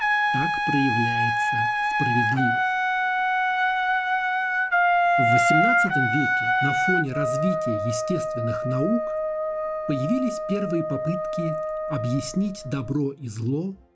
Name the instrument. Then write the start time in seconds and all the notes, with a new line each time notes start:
trumpet
0.00 G#5
2.36 F#5
4.71 F5
5.89 F#5
7.05 D#5